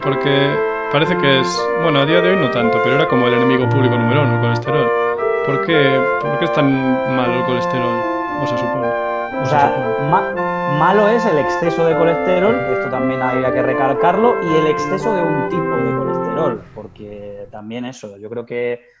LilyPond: <<
  \new Staff \with { instrumentName = "trumpet" } { \time 4/4 \tempo 4 = 116 c''2. d''4 | dis''4 f''4 d''4 ais'4~ | ais'4 d''4 e''4 f''4 | g''2 a''2~ |
a''4 g''2. | a''2~ a''8 g''8 f''4~ | f''4 e''4 d''4 c''4~ | c''4 b'4 c''4 a'4 | }
  \new Staff \with { instrumentName = "horn" } { \time 4/4 g'4 a'2 ais'4~ | ais'4 c''4 ais'4 f'4~ | f'4 ais'2 c''4 | d''4 c''2. |
d''2 c''2~ | c''2. d''4~ | d''4 c''8. ais'16 a'2~ | a'4 g'2~ g'8 f'8 | }
  \new Staff \with { instrumentName = "trombone" } { \time 4/4 e'2 f'2 | g'4 f'2 d'4~ | d'4 f'4 g'4 f'4~ | f'4 e'4 f'2~ |
f'2 e'8 d'8 e'4 | f'2~ f'8 g'8 a'4 | g'2~ g'8 f'8 e'4 | f'4 d'4 c'2 | }
  \new Staff \with { instrumentName = "tuba" } { \time 4/4 c'4 a4 f4 ais4 | a8 g8 a4 ais4 ais,4~ | ais,4 ais4 a8 g8 a4 | ais4 c'4 f4 f'8 e'8 |
d'8 c'8 ais4 c'8 ais8 a8 g8 | f2 f'8 e'8 d'8 c'8 | b8 g8 c'4 d'4 a8 g8 | f8 d8 g8 f8 e8 c8 f4 | }
>>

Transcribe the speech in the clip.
Porque parece que es, bueno, a día de hoy no tanto, pero era como el enemigo público número uno, el colesterol. ¿Por qué, ¿Por qué es tan malo el colesterol? ¿O se supone? O, sea, malo es el exceso de colesterol, que esto también había que recalcarlo, y el exceso de un tipo de colesterol, porque también eso, yo creo que,